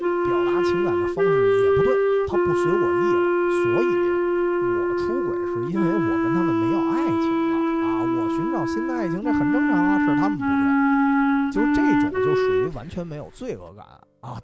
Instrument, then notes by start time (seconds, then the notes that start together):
clarinet
0.00 F4
1.15 G4
2.29 F4
5.72 E4
9.22 D4
10.37 C#4
11.52 D4
12.10 F#4